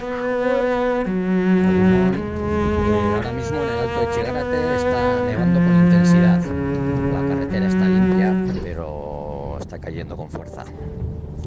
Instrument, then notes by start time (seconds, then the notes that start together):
cello
0.00 B3
1.05 F#3
2.15 G#3
3.23 A#3
4.26 B3
5.36 F3
6.44 C#3
7.49 F#3